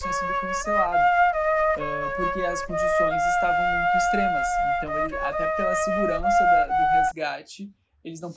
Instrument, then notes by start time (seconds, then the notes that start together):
flute
0.01 C#5
0.64 D#5
0.90 F5
1.32 D#5
1.79 C#5
2.69 D#5
3.10 F5
4.86 D#5
5.11 C#5
5.31 D#5
6.21 F5
6.66 F#5